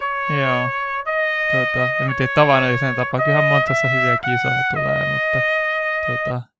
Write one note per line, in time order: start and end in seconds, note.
0.00 1.05 C#5
1.05 2.08 D#5
2.08 3.13 C#5
3.18 3.66 D#5
3.66 4.19 E5
4.22 4.75 F#5
4.75 6.32 D#5